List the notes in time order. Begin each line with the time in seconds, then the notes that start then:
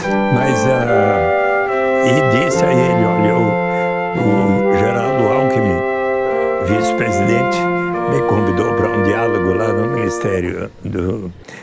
0.00 G3 D4 B4 G5
0.40 A3 C5
0.83 B3 G4 D5 F5
1.68 C4 C5 E5
2.50 F3 A4 F5
4.15 G3 D4 B4
4.60 G4
5.01 C4 C5 E5
6.29 A#3
6.67 A3 F4 F5
7.11 G3
7.53 F3
7.93 A#3 A#4 D5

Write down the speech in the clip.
mas uh, e disse a ele: olha, o, o Geraldo Alckmin, vice-presidente, me convidou para um diálogo lá no Ministério do